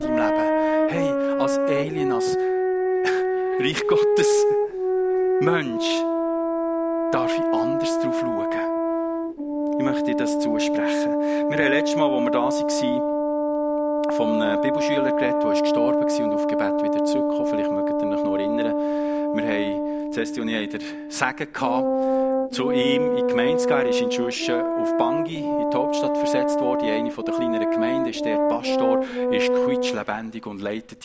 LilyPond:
\new Staff \with { instrumentName = "horn" } { \time 4/4 \tempo 4 = 64 dis'4 cis'4 fis'2 | gis'4 fis'4 e'2~ | e'2 d'2~ | d'1~ |
d'1~ | d'2. c'4 | b2 e'4 d'4~ | d'4 e'4 d'8 c'8 b4 | }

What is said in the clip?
deinem Leben. Hey, als Alien, als Reich Gottes Mensch, darf ich anders drauf schauen. Ich möchte dir das zusprechen. Wir haben letztes Mal, als wir da waren, von einem Bibelschüler geredet, der ist gestorben war und auf Gebet wieder zurückgekommen. Vielleicht mögt ihr euch noch erinnern. Wir haben, Cesti und ich, den Segen gehabt, zu ihm in die Gemeinde zu gehen. Er ist inzwischen auf Bangi, in die Hauptstadt versetzt worden, in eine der kleineren Gemeinden, ist der Pastor, ist quietschlebendig und leitet